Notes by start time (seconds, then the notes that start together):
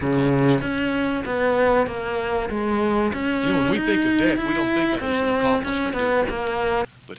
0.01 C#3
0.61 C#4
1.25 B3
1.86 A#3
2.49 G#3
3.13 C#4
3.75 D#4
4.36 E4
5.00 C4
5.62 C#4
5.93 B3
6.29 A#3